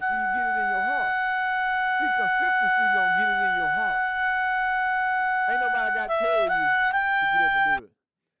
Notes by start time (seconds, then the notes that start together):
0.00 F#5
6.08 E5
6.48 F#5
6.92 G5